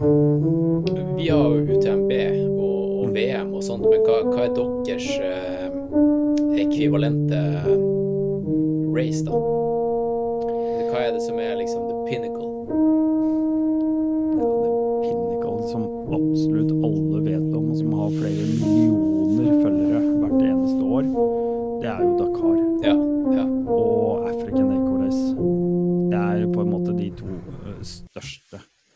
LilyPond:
\new Staff \with { instrumentName = "tuba" } { \time 4/4 \tempo 4 = 71 d8 e8 fis8 d8 g2~ | g8 a8 b4 cis'4 d'4 | d4 g4 dis4 ais4~ | ais2. dis'4~ |
dis'4 ais2 dis4~ | dis2 dis'4 d'4 | c'4 ais4 f'8 e'8 d'8 c'8 | ais4 c'4 f2 | }